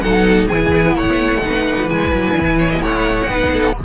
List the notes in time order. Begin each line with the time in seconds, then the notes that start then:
0.00 F#3 D#4 A4 F#5
0.48 E3 E4 G#4 G#5
0.95 A3 C#5 F#5
1.41 D#4 B4
1.88 G#3 E4 G#5
2.13 F#3
2.34 E3
2.59 C#5
2.70 D#5
2.82 A3 C#5 F#5
3.27 B3 D#4 B4
3.53 A4